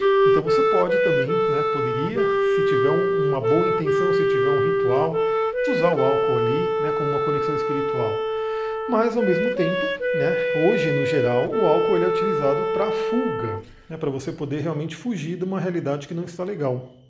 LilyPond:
\new Staff \with { instrumentName = "clarinet" } { \time 4/4 \tempo 4 = 141 g'4 a'4 b'4 a'4~ | a'4 g'2. | a'4 g'2. | a'4 b'4 a'2~ |
a'1~ | a'4. b'4 cis''4 b'8~ | b'2. a'4~ | a'1 | }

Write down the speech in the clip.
Então você pode também, né, poderia, se tiver um, uma boa intenção, se tiver um ritual, usar o álcool ali né, como uma conexão espiritual. Mas, ao mesmo tempo, né, hoje, no geral, o álcool ele é utilizado para fuga, né, para você poder realmente fugir de uma realidade que não está legal.